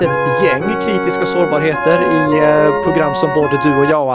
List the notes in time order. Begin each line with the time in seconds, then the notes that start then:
0.00 C#3 F4 B4 G#5
0.59 F#3 C#4 A#4 F#5
1.70 C#4 F4 C#5 G#5
1.97 B3
2.28 A#3 A#5
2.55 G#3
2.81 F#3 F#4
3.39 C#4 F4 G#5